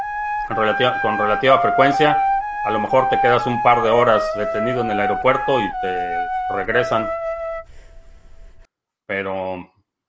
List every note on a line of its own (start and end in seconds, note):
0.00 0.48 G#5
0.49 1.44 G5
1.45 1.92 F5
1.92 2.40 G5
2.40 2.87 G#5
2.88 3.36 G5
3.37 3.84 G#5
3.84 4.31 D#5
4.31 4.75 E5
4.75 5.23 F#5
5.25 5.71 G#5
5.71 6.66 F#5
6.70 7.65 E5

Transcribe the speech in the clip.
con relativa frecuencia, a lo mejor te quedas un par de horas detenido en el aeropuerto y te regresan. Pero